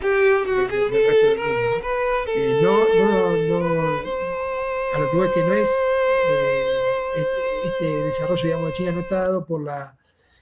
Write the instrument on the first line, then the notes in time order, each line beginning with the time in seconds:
violin
0.01 G4
0.46 F#4
0.70 G#4
0.91 A4
1.36 A#4
1.82 B4
2.26 A4
3.60 B4
4.04 C5